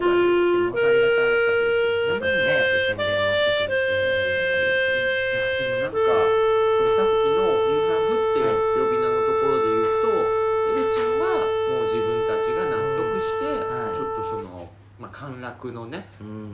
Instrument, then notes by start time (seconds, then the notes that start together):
clarinet
0.00 F4
0.73 A#4
2.21 C5
2.97 D5
3.68 C5
5.92 A4